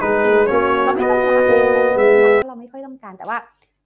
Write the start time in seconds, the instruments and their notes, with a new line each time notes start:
0.00 tuba G#3, trombone D#4, horn G#4, trumpet B4
0.46 tuba A#3, trombone C#4, horn F#4, trumpet C#5
0.97 trombone B3, tuba B3, trumpet D#5
1.48 tuba A#3
1.95 tuba G#3, horn G#4, trumpet E5